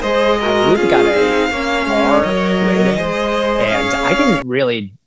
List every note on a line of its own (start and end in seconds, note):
0.00 0.75 G#3
0.00 0.40 G#4
0.00 0.37 C5
0.00 0.75 D#5
0.40 0.76 F#4
0.40 0.76 A#4
0.75 1.12 C#4
0.75 1.12 F4
0.75 1.50 G#4
0.75 2.21 F5
1.13 1.50 C4
1.13 1.51 D#4
1.50 1.85 A#3
1.50 2.24 C#4
1.50 2.97 C#5
1.85 2.22 G#3
2.23 2.97 F#3
2.23 2.96 A#4
2.23 3.67 D#5
2.96 3.70 G#3
2.96 4.42 G#4
2.96 3.70 C5
3.67 4.42 C#4
3.67 4.42 C#5
3.67 4.40 F5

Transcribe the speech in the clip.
I believe it got a R rating, and I didn't really.